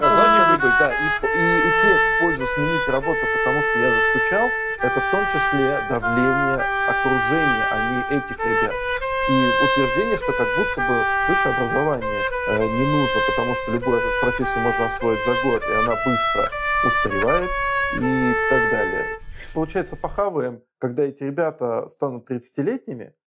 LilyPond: \new Staff \with { instrumentName = "oboe" } { \time 4/4 \tempo 4 = 100 e'4 fis'8 gis'8 a'2 | b'4 a'2. | g'2 f'4 g'4~ | g'2 a'8 b'8 c''4~ |
c''4 b'4 g'2 | c''8 b'8 c''2 b'4 | g'4 c''4 d''8 e''4 d''8~ | d''8 cis''16 d''16 cis''4 a'2 | }